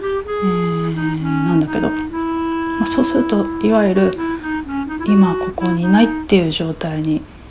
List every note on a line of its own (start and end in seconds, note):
0.00 0.23 G4
0.24 0.93 G#4
0.93 1.16 D#4
1.20 1.63 C#4
1.63 2.09 D#4
2.09 3.92 E4
3.92 4.15 F#4
4.15 4.38 E4
4.39 4.62 D#4
4.64 4.86 C#4
4.86 4.98 D#4
4.98 5.06 E4
5.06 5.52 F#4
5.57 5.79 E4
5.79 6.25 D#4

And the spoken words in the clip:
えー、なんだけど、まあ、そうするといわゆる今ここにいないっていう状態に